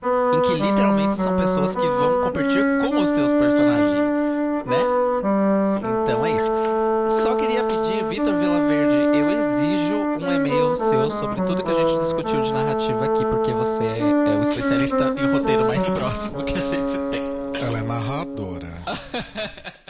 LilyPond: \new Staff \with { instrumentName = "bassoon" } { \time 4/4 \tempo 4 = 103 b4 g4 fis4 b4 | cis'4 d'2. | b4 g4 a2~ | a2 d'2~ |
d'4. cis'8 b8 a8 gis8 fis8 | e4 a2. | d'4 cis'8 c'8 cis'8 a8 fis8 gis8 | cis1 | }